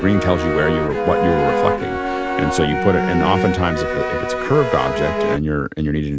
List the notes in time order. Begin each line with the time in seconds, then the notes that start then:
0.00 D#3 A#3 F#4 D#5
0.90 G#3 B3 G#4 F5
1.77 A#3 C#4 F#4 F#5
2.67 F#3 F#4 A#4
3.55 B3 B4 D#5
4.47 A#3 G#4 E5
4.94 G#3